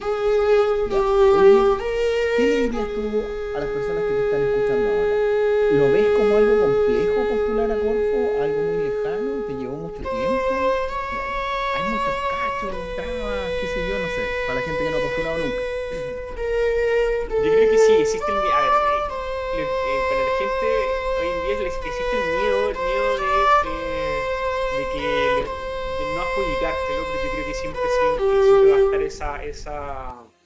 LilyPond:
\new Staff \with { instrumentName = "viola" } { \time 4/4 \tempo 4 = 66 gis'4 g'4 ais'4 gis'4~ | gis'1~ | gis'2. c''4 | cis''2 b'2~ |
b'2 ais'4 a'4 | d''4 c''2. | b'4 c''8 d''8 c''4. b'8 | c''2~ c''8 b'8 g'4 | }